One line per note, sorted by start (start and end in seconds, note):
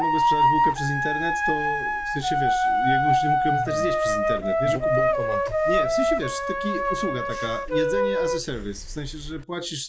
0.00 0.73 A#5
0.75 2.20 G#5
2.20 3.66 F#5
3.66 4.39 D#5
4.41 4.78 E5
4.79 5.12 D#5
5.12 5.49 C#5
5.50 5.83 D#5
5.83 6.20 E5
6.21 7.67 C#5
7.69 8.42 B4